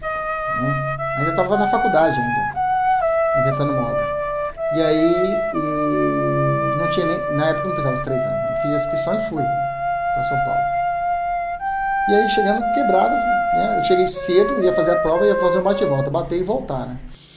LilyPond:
\new Staff \with { instrumentName = "flute" } { \time 4/4 \tempo 4 = 119 dis''2 e''4 fis''4 | gis''4 fis''4 e''4 d''4~ | d''4 e''2 d''4~ | d''1 |
e''2~ e''8 f''4.~ | f''2. g''4~ | g''4 f''2. | cis''4 dis''4 c''4 cis''4 | }